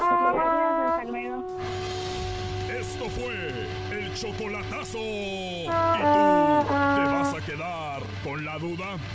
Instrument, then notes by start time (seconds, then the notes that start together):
trombone
0.00 F4
0.36 E4
1.02 F#4
5.66 E4
6.00 D4
6.68 C#4